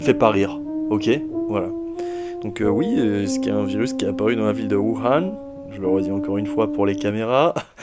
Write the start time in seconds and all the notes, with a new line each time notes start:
0.00 D4
0.64 D#4
1.32 E4
1.94 F4
2.62 A#3
3.23 C4
5.17 C#4
5.83 D4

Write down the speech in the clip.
fait pas rire, ok? Voilà. Donc euh, oui, euh, ce qui est un virus qui est apparu dans la ville de Wuhan? Je le redis encore une fois pour les caméras.